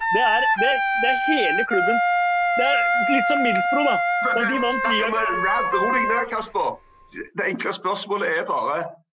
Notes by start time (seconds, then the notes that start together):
0.00 A5
0.57 G5
1.69 F5
4.52 C5
5.14 C#5
5.71 C5